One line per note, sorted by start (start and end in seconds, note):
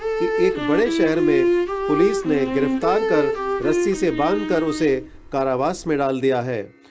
0.00 0.55 A4
0.55 0.83 D4
0.86 1.14 E4
1.14 1.67 F4
1.67 2.23 G4
2.24 2.80 C4
2.81 3.35 A4
3.35 3.62 G4
3.62 3.90 F4
3.93 5.05 D#4